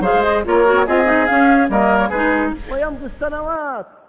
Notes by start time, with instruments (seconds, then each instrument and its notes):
0.00 bassoon F#3, clarinet G#4, oboe C5, flute F5
0.14 bassoon G#3
0.23 flute D#5
0.44 bassoon A#3, clarinet F4, oboe A#4, flute C#5
0.64 clarinet F#4
0.86 bassoon C4, clarinet F4, oboe G#4, flute D#5
1.04 clarinet D#4
1.26 clarinet C#4, bassoon C#4, flute F5
1.69 bassoon G3, clarinet A#3, oboe A#4, flute D#5
1.98 flute C#5
2.09 bassoon G#3, clarinet D#4, oboe G#4, flute B4